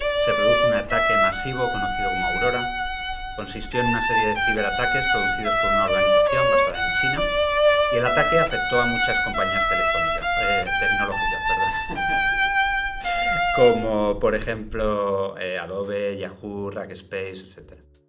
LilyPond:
\new Staff \with { instrumentName = "violin" } { \time 4/4 \tempo 4 = 138 d''2 e''4 fis''4~ | fis''1~ | fis''8 a''4. g''8 fis''4.~ | fis''8 e''4 d''4 cis''4 fis''8~ |
fis''8 d''2 e''4 fis''8~ | fis''4. e''2 f''8~ | f''8 g''4 a''2 g''8~ | g''2 f''2 | }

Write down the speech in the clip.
se produjo un ataque masivo conocido como Aurora. Consistió en una serie de ciberataques producidos por una organización basada en China y el ataque afectó a muchas compañías telefónicas, eh, tecnológicas, perdón. como por ejemplo eh, Adobe, Yahoo, Rackspace, etc.